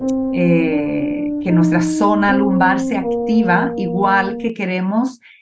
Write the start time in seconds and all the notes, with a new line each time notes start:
0.00 C4
0.70 D4
1.48 D#4
2.27 C4
3.01 A#3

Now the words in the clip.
eh, que nuestra zona lumbar se activa igual que queremos